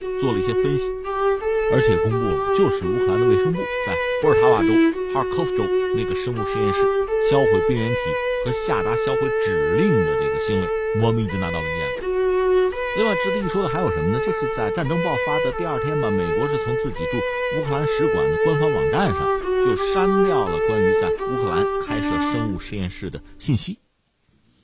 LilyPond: \new Staff \with { instrumentName = "viola" } { \time 4/4 \tempo 4 = 85 fis'4. g'8 a'4 g'4 | fis'4 b'4 a'8 e'8 fis'4~ | fis'4 g'4 a'4 b'4 | a'1 |
b'4 fis'4 b'4 a'4~ | a'4 b'4 a'2 | b'4 a'2 g'8 fis'8 | g'4 a'4 g'4 d'4 | }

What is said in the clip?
做了一些分析，而且公布了，就是乌克兰的卫生部在波尔塔瓦州、哈尔科夫州那个生物实验室销毁病原体和下达销毁指令的这个行为，我们已经拿到文件了。另外，值得一说的还有什么呢？就是在战争爆发的第二天吧，美国是从自己驻乌克兰使馆的官方网站上就删掉了关于在乌克兰开设生物实验室的信息。